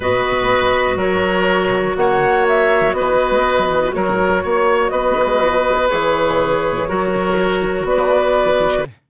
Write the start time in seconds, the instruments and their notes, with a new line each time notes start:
0.00 bassoon B3, clarinet F#4, oboe B4, flute D#5
0.95 bassoon F#3, oboe A#4, flute C#5
1.96 bassoon A#3, oboe C#5, flute F#5
2.48 flute E5
2.92 bassoon B3, oboe B4, flute D#5
3.93 bassoon F#3, oboe A#4, flute C#5
4.43 bassoon A#3, oboe C#5
4.89 bassoon B3, oboe B4, flute D#5
5.88 bassoon E3, clarinet G#4, flute C#5
6.88 bassoon F#3, clarinet F#4, oboe A#4
7.83 bassoon B3, oboe B4, flute D5